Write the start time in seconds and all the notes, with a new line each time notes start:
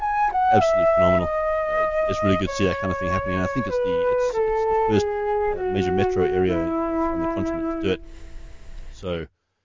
0.00 G#5
0.31 F#5
0.60 E5
1.19 D#5
2.45 C#5
3.69 B4
4.33 A4
4.92 G#4
5.54 F#4
6.47 E4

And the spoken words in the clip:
absolutely phenomenal. Uh, it's, it's really good to see that kind of thing happening. And I think it's the it's it's the first uh, major metro area uh, on the continent to do it. So